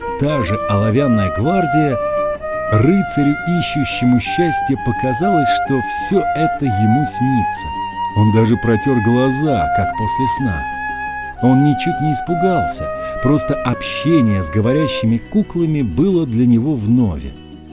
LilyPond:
\new Staff \with { instrumentName = "flute" } { \time 4/4 \tempo 4 = 127 ais'8 c''8 d''4 dis''4 f''4 | d''4 dis''4 f''2~ | f''4 g''4 gis''4 f''4 | gis''4 f''4 fis''4 gis''4 |
ais''2 gis''2 | f''4 ais''4 gis''2 | fis''2 f''4 dis''4~ | dis''4 cis''2 c''4 | }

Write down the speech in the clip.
та же оловянная гвардия, рыцарю, ищущему счастье, показалось, что все это ему снится. Он даже протер глаза, как после сна. Он ничуть не испугался, просто общение с говорящими куклами было для него вновь.